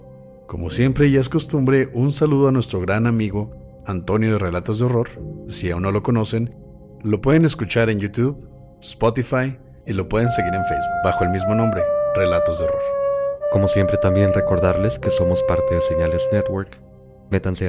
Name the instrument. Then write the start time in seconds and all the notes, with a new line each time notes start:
horn
0.00 C5
10.22 F5
11.40 E5
11.77 D5
12.56 C#5
13.40 D5
15.01 C5